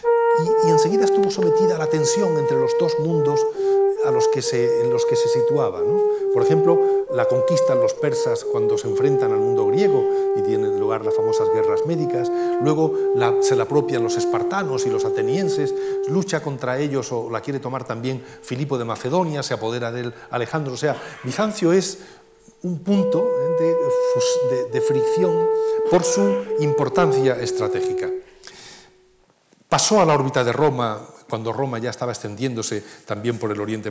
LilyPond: \new Staff \with { instrumentName = "horn" } { \time 4/4 \tempo 4 = 68 ais'8 a'8 g'8 a'8 ais'4. a'8 | g'8 a'8 ais'4. gis'8 g'4 | c''4 ais'8 gis'8 g'2~ | g'8 a'4 f'4 g'4 f'8~ |
f'8 g'2 a'4.~ | a'1~ | a'2 b'2 | a'4. b'8 a'8 g'8 fis'4 | }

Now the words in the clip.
y, enseguida estuvo sometida a la tensión entre los dos mundos a los que se, en los que se situaba. Por ejemplo, la conquistan los persas cuando se enfrentan al mundo griego y tienen lugar las famosas guerras médicas. Luego se la apropian los espartanos y los atenienses, lucha contra ellos o la quiere tomar también Filipo de Macedonia, se apodera de él Alejandro. O sea, Bizancio es un punto eh, de, fricción por su importancia estratégica. Pasó a la órbita de Roma cuando Roma ya estaba extendiéndose también por el oriente